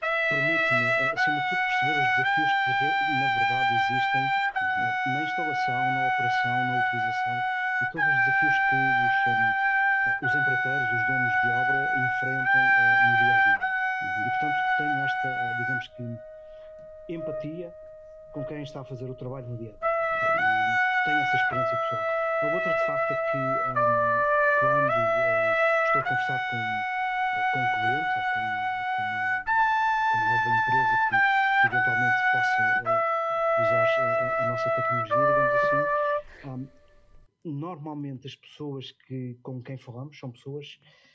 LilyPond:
\new Staff \with { instrumentName = "trumpet" } { \time 4/4 \tempo 4 = 53 e''4 fis''4 g''2 | fis''2. g''4~ | g''4 fis''2 g''4 | fis''2 dis''2~ |
dis''4. e''8 fis''4 e''4~ | e''4 d''4 e''4 fis''4~ | fis''2 a''4. g''8 | fis''4 e''2 d''4 | }